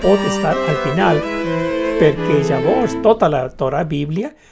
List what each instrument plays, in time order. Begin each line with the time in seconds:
0.00 cello G3, viola G4, violin D5 A#5
0.48 cello C4, violin C5 E5
0.72 cello B3
0.97 cello A3, viola F4, violin B4 D5
1.19 cello G#3, viola E4, violin E5
1.44 cello E3, violin C5
1.69 cello A3
1.93 violin A4
2.14 cello E3, viola D4, violin G#4 B4
2.39 viola C4, violin A4
2.63 cello A2, violin E4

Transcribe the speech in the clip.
pot estar al final perquè llavors tota la Torah Bíblia